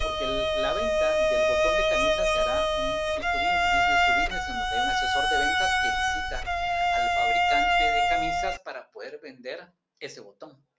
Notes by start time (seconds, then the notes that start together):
0.00 D#5
3.21 F5
4.30 F#5
6.45 F5